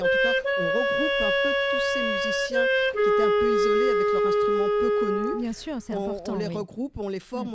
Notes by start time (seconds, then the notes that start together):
0.00 C5
0.43 C#5
2.51 C5
2.93 G#4